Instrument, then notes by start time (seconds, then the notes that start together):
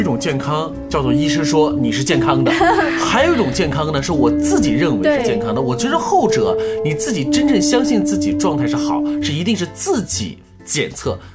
tuba
0.00 C#4
1.03 D4
2.09 E4
3.09 C#4
4.11 D4
5.16 A#3
6.20 A3
7.23 D4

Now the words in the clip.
一种健康叫做医师说你是健康的，还有一种健康呢，是我自己认为是健康的。我觉得后者你自己真正相信自己状态是好，是一定是自己检测，